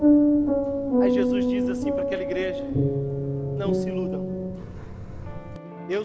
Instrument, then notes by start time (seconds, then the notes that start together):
tuba
0.00 D4
0.46 C#4
0.91 B3
1.81 C#4
2.74 C#3
3.65 F#3